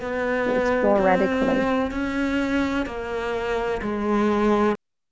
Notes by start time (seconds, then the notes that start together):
0.00 B3
0.99 C4
1.90 C#4
2.86 A#3
3.81 G#3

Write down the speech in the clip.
to explore radically.